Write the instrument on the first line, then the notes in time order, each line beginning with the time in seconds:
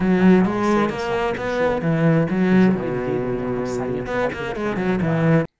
cello
0.00 F#3
0.45 G#3
0.89 A#3
1.37 B3
1.81 E3
2.30 F#3
2.74 B2
4.06 B3
4.32 A#3
4.55 G#3
4.76 F#3
5.01 E3